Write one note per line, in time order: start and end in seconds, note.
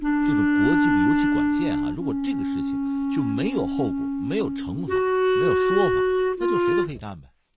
0.00 1.95 D4
1.95 4.88 C#4
4.88 6.35 F#4
6.37 6.86 F4